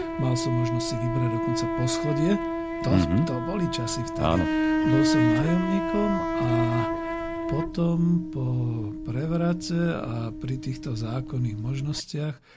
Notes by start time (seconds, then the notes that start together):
0.00 E4
4.34 D#4
5.46 E4
7.64 D#4